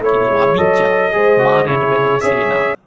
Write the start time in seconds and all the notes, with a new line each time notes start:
0.00 A3 E4 C#5
0.29 G#3
0.57 F#3 A4 D#5
1.12 G#3 G#4 C5
1.38 F#4
1.66 C#3 E4 G#4 C#5
2.20 C#4 G#4 C#5 E5